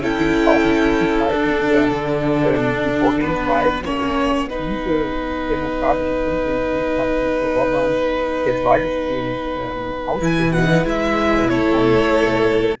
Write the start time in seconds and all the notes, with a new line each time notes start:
0.00 C#4 E4 A4 G5
1.28 D4 F#5
1.91 D3
2.56 D4
3.19 B3 B4
3.83 A#3 C#4 C#5
4.47 B3 D#4 B4
10.20 E3 E4 G#5
10.52 D#4 F#5
10.84 G#3 E4 E5
11.48 A3 A4 C#5